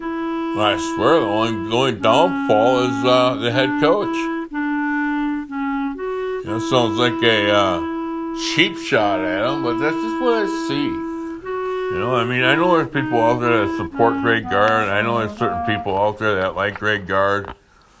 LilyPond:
\new Staff \with { instrumentName = "clarinet" } { \time 4/4 \tempo 4 = 121 e'1 | cis'2. d'4 | e'4 d'2 cis'4 | fis'4 e'2.~ |
e'2 dis'4 e'4~ | e'2. fis'4~ | fis'4 e'4 dis'4 e'4 | cis'4 b4 gis4 ais4 | }